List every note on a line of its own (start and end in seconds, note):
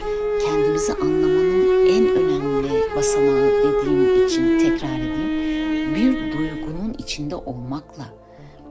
0.00 0.97 G#4
0.97 2.40 F#4
2.40 2.64 G#4
2.69 2.89 A4
2.89 3.85 G#4
3.85 4.30 F#4
4.30 4.79 E4
4.82 6.76 D#4